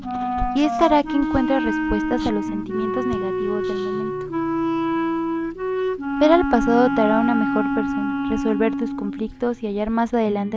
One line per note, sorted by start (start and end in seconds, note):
0.00 0.59 B3
0.59 1.00 A#3
1.03 2.66 D#4
2.66 4.29 F#4
4.29 5.52 E4
5.54 5.96 F#4
5.97 9.26 C#4